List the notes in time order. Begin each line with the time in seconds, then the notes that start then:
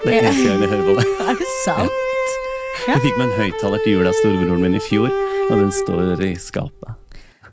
0.00 A4
0.35 G4
1.41 C5
2.79 B4
3.50 A4
4.89 G4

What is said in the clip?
Det er eneste gangen jeg hører på det. Er det sant? Ja. Jeg fikk meg en høyttaler til jul av storebroren min i fjor, og den står i skapet.